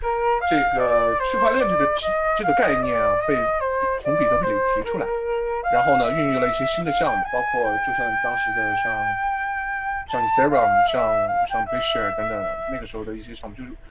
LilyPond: \new Staff \with { instrumentName = "flute" } { \time 4/4 \tempo 4 = 149 ais'4 f''4 d''4 c''4 | d''4 dis''4 f''8 dis''8 d''4 | dis''4 c''4 d''4 c''4 | ais'2 f''4 e''4~ |
e''4 f''8 g''8 gis''4 g''4~ | g''1~ | g''4 a''4 f''4 e''4 | f''8 g''8 e''2. | }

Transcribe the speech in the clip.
这个区块链这个这个概念啊，被从比特币里提出来，然后呢，孕育了一些新的项目，包括就算当时的像 像 Ethereum、像像 BitShare 等等，那个时候的一些项目，就是